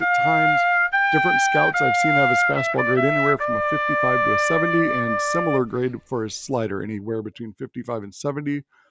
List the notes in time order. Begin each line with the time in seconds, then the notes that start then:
0.00 F5
0.92 G5
1.73 F5
2.54 E5
2.77 D5
2.96 E5
3.39 D5